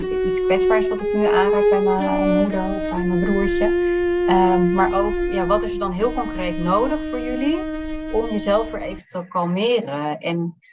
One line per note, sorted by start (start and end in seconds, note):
0.00 0.98 F#4
0.98 1.98 G#4
1.98 2.48 D4
2.50 2.95 D#4
2.95 5.95 F4
6.00 8.99 D#4